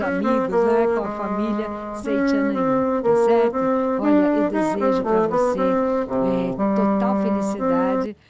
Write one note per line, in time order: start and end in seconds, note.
0.00 0.23 C#4
0.23 0.48 C4
0.51 1.01 A#3
1.02 2.03 G#3
2.03 2.53 C#4
2.53 3.02 C4
3.02 3.51 A#3
3.51 4.01 C4
4.01 4.51 D4
4.52 4.77 D#4
4.79 5.03 C4
5.03 5.28 A3
5.30 5.55 B3
5.56 6.06 C4
6.07 6.57 C3
6.57 7.58 G3
7.58 8.06 C4